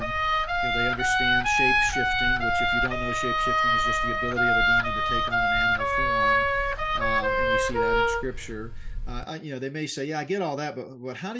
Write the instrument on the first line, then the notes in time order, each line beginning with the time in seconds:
oboe
0.00 D#5
0.47 F5
0.98 F#5
1.44 G#5
1.92 F#5
2.39 F5
2.90 D#5
4.35 F5
4.83 D#5
5.30 F5
5.78 C#5
6.77 D#5
7.00 C#5
7.22 C5
7.74 A#4